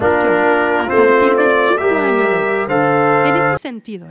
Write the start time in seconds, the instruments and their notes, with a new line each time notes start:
0.00 tuba A#3, trombone D4, horn F4, trumpet A#4
0.86 tuba A3, trombone C4, trumpet C5
1.37 trumpet D5
1.77 tuba G3, trombone G4, horn A#4, trumpet E5
2.67 tuba D3, trombone A4, horn C5, trumpet F5